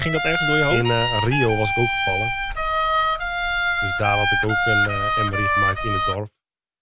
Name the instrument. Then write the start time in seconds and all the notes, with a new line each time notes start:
oboe
0.00 F5
0.84 A#5
1.31 G#5
1.48 G5
2.55 D#5
3.19 F5
4.03 G5
4.48 F5
4.88 D#5
5.32 D5
5.75 D#5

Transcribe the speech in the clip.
Ging dat ergens door je hoofd? In eh, Rio was ik ook gevallen. Dus daar had ik ook een eh MRI gemaakt in het dorp.